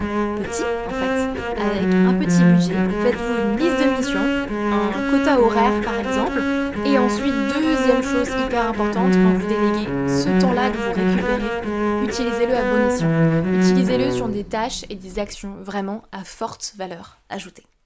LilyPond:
\new Staff \with { instrumentName = "cello" } { \time 4/4 \tempo 4 = 134 gis4 ais4 c'4 ais8 gis8 | fis4 f4 fis8 gis8 ais4 | c'4 cis'4 gis4 cis'4 | gis4 ais8 c'8 cis'4 gis4 |
cis'4 c'4 cis'8 c'8 ais8 gis8 | fis4 gis4 cis4 fis8 gis8 | ais8 fis8 b8 ais8 gis4 ais4 | b4 e4 fis4 b,4 | }